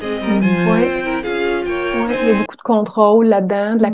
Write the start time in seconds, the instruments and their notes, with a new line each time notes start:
0.00 cello G#3, viola C4, violin G#4 D#5
0.21 cello G3, violin A#4
0.40 cello F3, viola F4, violin C5 G#5
0.82 cello C4, violin G5
1.04 viola E4, violin A#4
1.22 cello C#4, viola F4, violin G#4 F5
1.65 cello A#3, violin C#5 G5
2.05 cello C4, viola D#4, violin C5 G#5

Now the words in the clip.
Oui. Oui, il y a beaucoup de contrôle là-dedans, de la mm.